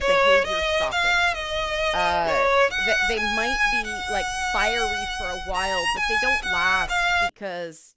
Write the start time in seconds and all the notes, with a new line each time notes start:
0.00 C#5
0.44 D#5
0.91 F5
1.33 D#5
2.27 C#5
2.70 F#5
3.16 G#5
3.83 F#5
5.54 A#5
5.97 G#5
6.42 F#5
6.89 F5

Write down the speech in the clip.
behavior stopping. Uh, that they might be like fiery for a while, but they don't last because